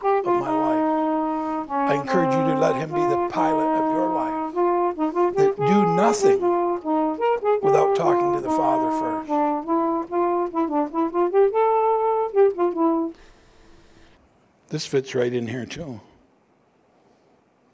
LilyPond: \new Staff \with { instrumentName = "saxophone" } { \time 4/4 \tempo 4 = 146 g'8 f'8 dis'2. | cis'4 c'2 f'4 | dis'2. f'4 | dis'8 f'8 g'8 gis'4. g'8 f'8~ |
f'8 dis'4 ais'8 gis'8 g'4 f'8~ | f'8 dis'2 d'4 e'8~ | e'8 f'4 e'8 d'8 e'8 f'8 g'8 | a'2 g'8 f'8 e'4 | }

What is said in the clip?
of my life. I encourage you to let him be the pilot of your life. That do nothing without talking to the Father first. This fits right in here too.